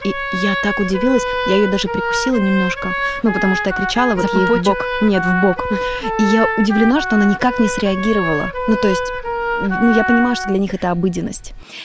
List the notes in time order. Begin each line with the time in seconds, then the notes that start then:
0.00 C#5
0.93 B4
1.86 A#4
2.32 C5
2.75 C#5
3.25 G#4
3.69 F#4
3.94 G#4
4.16 A#4
4.64 B4
5.12 F#4
5.56 B4
6.02 A4
6.69 G4
6.94 F#4
7.39 B4
7.84 C#5
8.53 B4
9.23 A#4
9.69 F#4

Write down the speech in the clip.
И я так удивилась, я ее даже прикусила немножко. Ну, потому что я кричала вот За ей в бок. Нет, в бок. И я удивлена, что она никак не среагировала. Ну, то есть, ну, я понимаю, что для них это обыденность.